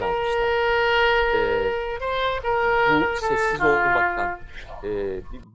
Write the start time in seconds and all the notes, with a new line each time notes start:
0.00 A#4
2.00 C5
2.43 A#4
3.21 A4
3.58 F4